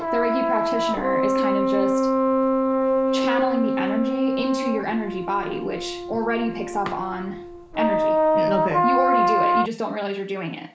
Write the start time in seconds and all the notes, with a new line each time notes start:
0.00 E4
0.99 C4
4.84 F4
7.73 D#4
8.72 F4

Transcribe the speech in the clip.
The Reiki practitioner is kind of just channeling the energy into your energy body, which already picks up on energy. yeah. Okay. You already do it. You just don't realize you're doing it.